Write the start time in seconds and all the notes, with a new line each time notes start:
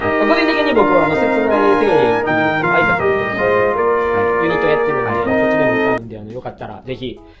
0.00 D#4 G4 A#4 D#5
0.74 D4 F4 F5
1.12 C4 D#4
1.50 D4 F4 G#5
1.85 A#3 D4
2.22 D#3 D#4 G5
2.62 F3 F4 F5
2.99 G3 G4 D#5
3.38 G#3 F4 C5
3.74 A#3 A#4 D5
4.48 G#4
4.88 G4
5.07 F4
5.24 C4 D#4 D#5
5.63 A4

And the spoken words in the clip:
はい。まあ、個人的に僕はあの切ない精鋭っていうこう愛花さんともうんあのはい。ユニットやってるんで、はいはい。そっちでも歌うんであのよかったらぜひ